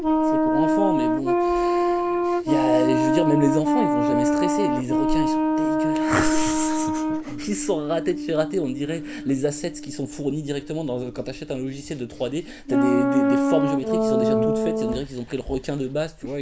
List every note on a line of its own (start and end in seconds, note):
0.00 1.20 D#4
1.22 2.42 F4
2.42 3.61 D#4
3.61 4.81 D4
4.84 7.21 D#4
7.21 12.61 D4
12.65 13.79 C#4
13.79 14.99 A3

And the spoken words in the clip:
c'est pour enfants, mais bon. Il y a, je veux dire, même les enfants, ils vont jamais stresser. Les requins, ils sont dégueulasses. ils sont ratés de chez ratés. On dirait les assets qui sont fournis directement dans, quand tu achètes un logiciel de 3D. Tu as des, des, des formes géométriques qui sont déjà toutes faites. On dirait qu'ils ont pris le requin de base, tu vois.